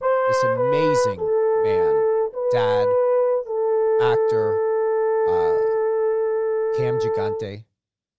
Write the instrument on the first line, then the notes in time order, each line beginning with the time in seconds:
horn
0.01 C5
0.56 B4
1.17 A4
2.33 B4
3.46 A4